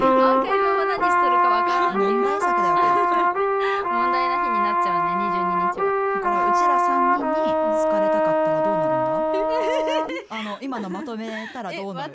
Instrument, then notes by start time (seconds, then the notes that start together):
trombone
0.00 C4
0.49 G4
1.00 F4
1.93 G4
2.40 F4
3.34 G4
3.83 F4
5.78 G4
6.23 F4
7.20 D#4